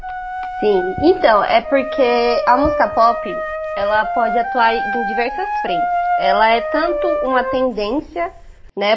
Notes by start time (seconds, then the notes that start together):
0.00 F#5
1.62 D#5
2.42 D5
2.82 D#5
4.02 F5
4.43 G5
5.26 G#5
5.65 F5
6.48 D#5
6.87 D5
7.29 C5